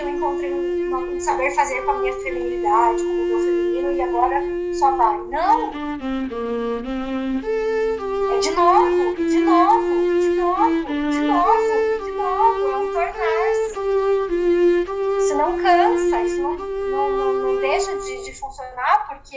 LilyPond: \new Staff \with { instrumentName = "viola" } { \time 4/4 \tempo 4 = 105 f'2. g'4 | f'1~ | f'4. dis'8 d'8 c'8 ais4 | c'4 a'4 g'4 f'4 |
e'4 f'4. e'8 d'4 | a'4 g'2 a'4 | g'4 f'4 g'4 f'4~ | f'4 g'2. | }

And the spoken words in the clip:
eu encontrei uma, um saber fazer com a minha feminilidade, com o meu feminino, e agora só vai. Não! É de novo, e de novo, e de novo, e de novo, e de novo. É um tornar-se. Isso não cansa, isso não, não, não, não deixa de, de funcionar porque